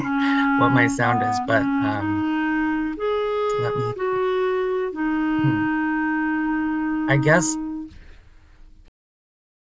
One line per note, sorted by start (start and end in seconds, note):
0.00 0.98 C#4
0.98 1.46 B3
1.46 1.95 C#4
1.96 2.95 D#4
2.96 3.95 G#4
3.95 4.92 F#4
4.92 7.87 D#4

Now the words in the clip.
what my sound is, but um, let me. Hmm. I guess